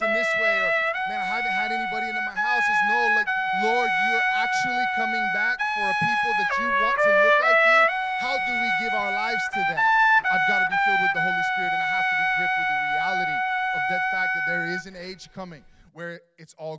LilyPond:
\new Staff \with { instrumentName = "trumpet" } { \time 4/4 \tempo 4 = 129 e''2 fis''2~ | fis''4 gis''2 fis''4~ | fis''1 | gis''2 cis''4 d''4 |
e''4 fis''2.~ | fis''8 g''8 a''4 fis''4 g''4 | fis''1~ | fis''1 | }